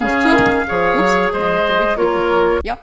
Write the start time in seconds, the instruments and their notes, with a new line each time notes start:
0.00 bassoon C#3, clarinet C#4, oboe G#4, flute F5
0.30 bassoon D#3
0.66 bassoon F3, clarinet G#4, oboe C#5
0.97 bassoon F#3
1.32 bassoon G#3, oboe C5, flute D#5
1.96 bassoon A#3, clarinet F4, oboe A#4, flute C#5